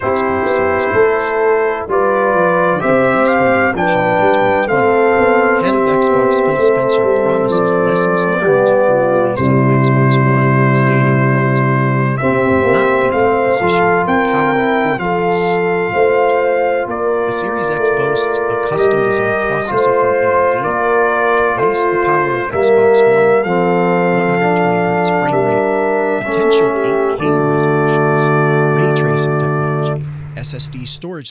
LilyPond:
<<
  \new Staff \with { instrumentName = "trumpet" } { \time 4/4 \tempo 4 = 64 c''2 d''4 e''8 f''8 | g''4 f''4 e''2 | d''2 c''2~ | c''4 e''4 f''4 g''4 |
f''2 d''2 | dis''4 c''4 d''4 c''4 | e''4 f''2 e''4~ | e''4 d''2. | }
  \new Staff \with { instrumentName = "horn" } { \time 4/4 g'4 a'4 b'4 c''4 | b'4 a'4 g'4 a'4~ | a'4 g'8 f'8 e'2~ | e'4 g'4 c''8 a'8 ais'4 |
a'4 c''4 ais'2~ | ais'4 c''4 ais'4 f'4 | ais'4 a'2 ais'4 | a'8 g'8 fis'2. | }
  \new Staff \with { instrumentName = "trombone" } { \time 4/4 e'2 f'4 g'4 | d'4 c'2.~ | c'4 b4 g2~ | g4 c'4. f'4 e'8 |
f'1 | g'4 f'2. | ais4 c'4 d'2 | cis'4 a2. | }
  \new Staff \with { instrumentName = "tuba" } { \time 4/4 c'8 b8 a4 g8 f8 c'4 | f8 g8 a8 b8 c'8 b8 a8 g8 | f4 g4 c2~ | c4 c'8 ais8 a8 f8 c'4 |
f4 a4 ais4 a4 | g4 a4 ais4 a4 | g4 f2 g4 | a4 d2. | }
>>